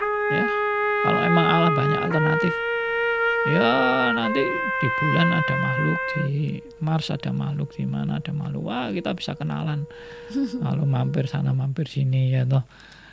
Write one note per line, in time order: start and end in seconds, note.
0.00 2.11 G#4
2.11 4.22 A#4
4.22 6.29 C5
6.29 11.54 A#4